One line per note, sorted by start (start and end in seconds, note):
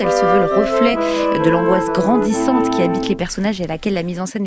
0.00 0.45 B3
0.00 0.68 G4
0.00 0.69 D5
0.00 0.48 F5
0.49 0.92 C4
0.49 1.15 E5
0.68 0.91 A4
0.68 0.93 C5
0.92 1.36 G#3
0.92 2.15 E4
0.92 1.59 B4
1.15 1.38 D5
1.36 1.82 A3
1.36 1.84 C5
1.59 2.04 A4
1.84 2.29 E3
1.84 2.28 B4
2.07 2.29 G#4
2.15 2.27 D4
2.28 3.20 A2
2.28 3.21 C4
2.28 3.20 E4
2.28 3.19 A4